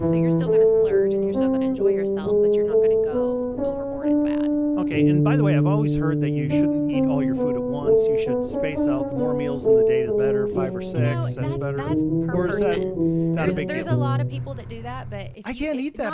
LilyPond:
\new Staff \with { instrumentName = "tuba" } { \time 4/4 \tempo 4 = 134 e4 a4 g4 c'4 | g4 gis4 a4 b4 | cis'4 d'2 d4~ | d2~ d8 d'4 c'8~ |
c'8 b4 a4 b8 cis'8 d'8 | cis'8 b4 a4 gis4 fis8~ | fis8 b,4 cis4 dis8 e8 fis8 | gis8 fis8 e4 fis4 b,4 | }